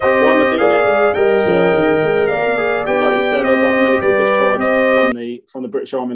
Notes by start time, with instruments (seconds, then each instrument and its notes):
0.00 tuba C4, trombone G4, horn C5, trumpet D#5
0.57 tuba A#3, trombone G#4, horn D5, trumpet F5
0.85 tuba G#3
1.14 tuba G3, trombone A#4, horn D#5, trumpet G5
1.45 tuba F3
1.73 tuba D#3
2.03 tuba G#3
2.27 tuba A#3, horn D5, trumpet F5
2.57 trombone G#4
2.85 tuba B3, trombone G4, trumpet G5
3.41 tuba C4, horn C5, trumpet D#5
4.00 tuba G3, horn B4, trumpet D5
4.57 tuba C4, horn C5, trumpet D#5